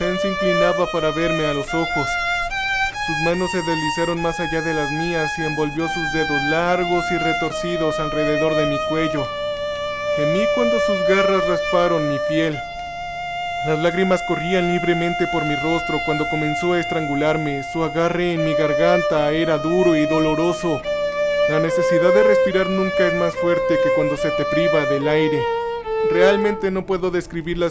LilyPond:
\new Staff \with { instrumentName = "violin" } { \time 4/4 \tempo 4 = 72 d''4 dis''4 f''4 g''8 gis''8 | ais''4 gis''2 g''4 | f''4 dis''2 d''4~ | d''2. f''4~ |
f''1~ | f''2 d''4 dis''4~ | dis''4 d''4 c''4 d''4 | c''4 d''4 ais'4 a'4 | }